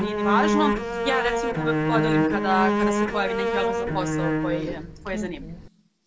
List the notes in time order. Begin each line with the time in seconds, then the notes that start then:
0.00 G#3
0.77 A#3
1.55 D#3
2.30 G#3
3.09 A#3
3.89 D#3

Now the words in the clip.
nije ni važno. Ja recimo uvek podelim kada, kada se pojavi neki oglas za posao koji je, koji je zanimljiv. Mm -hmm.